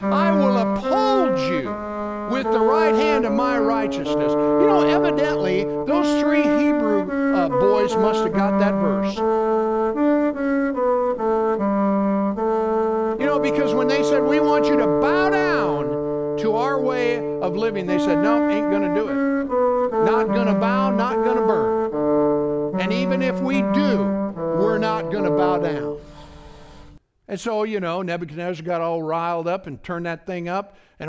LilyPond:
\new Staff \with { instrumentName = "bassoon" } { \time 4/4 \tempo 4 = 74 g4 c'4 gis4 a4 | cis4 d2~ d16 d'8.~ | d'8. cis'8 b8 a8 g4 a8.~ | a16 d'8 cis'8 b8 a8 g4 a8.~ |
a16 d2.~ d8.~ | d2 d'4. cis'8 | b8 a8 g4 a4 d4 | fis4 g4 e4 d4 | }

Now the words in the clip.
I will uphold you with the right hand of my righteousness. You know, evidently, those three Hebrew uh, boys must have got that verse. You know, because when they said, We want you to bow down to our way of living, they said, Nope, ain't going to do it. Not going to bow, not going to burn. And even if we do, we're not going to bow down. And so, you know, Nebuchadnezzar got all riled up and turned that thing up, and